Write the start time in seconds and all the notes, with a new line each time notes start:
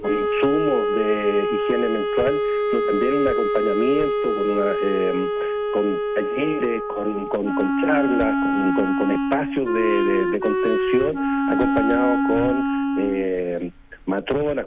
0.00 G#4
7.41 C#4
9.62 F4
10.37 F#4
11.10 C#4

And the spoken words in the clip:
con insumos de higiene menstrual, pero también un acompañamiento con una eh, con talleres, con, con, charlas, con, con, espacios de, de, contención, acompañados con eh, matronas,